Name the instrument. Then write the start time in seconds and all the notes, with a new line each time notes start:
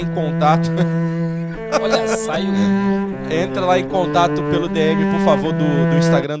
cello
0.00 E3
1.55 A3
2.35 G3
3.12 C3
3.89 D3
4.66 G3
5.45 E3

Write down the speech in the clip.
em contato. Olha, saiu. Entra lá em contato pelo DM, por favor, do, do Instagram